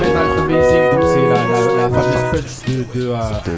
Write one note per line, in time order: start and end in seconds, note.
0.00 0.48 A#3
0.00 0.48 C#4
0.00 0.96 F#4
0.00 0.47 C#5
0.48 1.42 B3
0.48 0.92 B3
0.48 0.96 D#5
0.92 1.39 E3
0.92 1.42 G#4
0.92 1.90 C#5
1.42 1.88 F#3
1.42 1.90 A#3
1.42 2.37 F#4
1.88 2.35 B2
1.88 2.37 D#4
1.88 2.40 B4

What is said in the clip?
Man, Half Amazing, donc c'est la, la, la fameuse punch de, de, euh, de